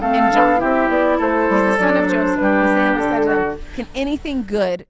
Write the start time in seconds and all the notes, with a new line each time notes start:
0.00 A3 C4 A4 F5
0.31 B3 D4
0.56 E4 G4 E5
0.62 C4
0.88 B3 D5
1.17 A3 A4 C5
1.49 G3
1.77 F#3 D4 D5
2.08 C5
2.35 G3 B4
2.41 G4
2.95 D3 A4
3.25 F#4